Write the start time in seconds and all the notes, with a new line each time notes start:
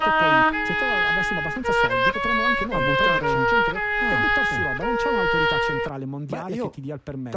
0.00 D#4
0.52 G#4
1.63 A#4
1.89 C5
2.12 C#5
2.70 C5
3.22 A#4
3.74 G#4
4.81 A#4